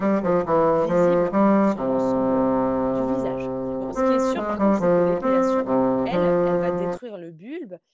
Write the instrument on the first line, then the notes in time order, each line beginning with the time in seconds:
bassoon
0.00 G3
0.22 F3
0.45 E3
0.87 F3
1.31 G3
1.76 C3
3.94 C4
4.35 G#3
4.58 G3
4.79 F3
5.21 C4
5.65 C3
6.10 F3